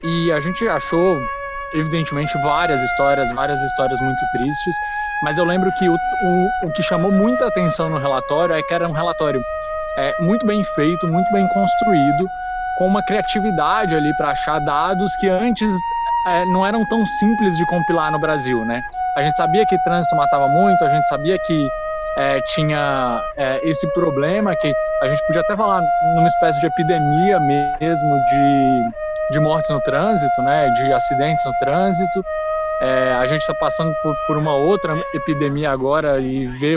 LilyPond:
\new Staff \with { instrumentName = "flute" } { \time 4/4 \tempo 4 = 54 cis''2 f''4 fis''4 | gis''4 fis''4 dis''4 cis''4 | dis''2 f''4 fis''4~ | fis''2 ais''4 gis''4~ |
gis''4 fis''4 f''4 dis''4~ | dis''4 cis''4 dis''4 f''4 | fis''4 f''4 dis''4 f''4~ | f''4 dis''2 cis''4 | }